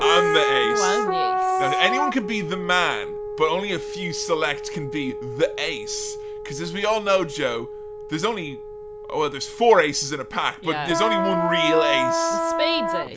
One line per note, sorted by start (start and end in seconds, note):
0.00 1.07 G#4
1.07 2.13 F#4
2.13 10.86 G#4
10.88 13.06 E4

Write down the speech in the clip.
i'm the ace No, I'm the ace. now, anyone can be the man, but only a few select can be the ace. Because as we all know, Joe, there's only oh, well, there's four aces in a pack, but Yeah. there's only one real ace. the spades ace.